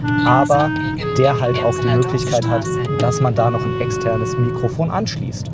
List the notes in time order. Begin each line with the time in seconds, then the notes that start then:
0.02 D4
0.49 D#4
0.99 G#4
1.42 F#4
2.39 E4
2.61 F#4
2.84 G#4
3.33 F#4